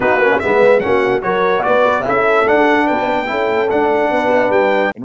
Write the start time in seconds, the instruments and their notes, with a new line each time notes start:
0.00 tuba B3, trombone D#4, horn F#4, trumpet B4
0.18 tuba A#3, trombone C#4
0.39 tuba G#3, trombone B3, horn B4, trumpet E5
0.80 tuba A#3, trombone C#4, horn F#4, trumpet F#5
1.22 tuba F#3, trombone F#4, horn A#4, trumpet C#5
1.62 tuba B3, horn B4, trumpet D5
2.04 tuba C#4, trombone E4, horn A4, trumpet E5
2.46 trombone D4, tuba D4, trumpet F#5
2.85 tuba B3, horn B4, trumpet G5
3.26 tuba C#4, trombone E4, horn A4
3.70 trombone D4, tuba D4, trumpet F#5
4.10 tuba B3, horn B4
4.49 tuba G3, trumpet G5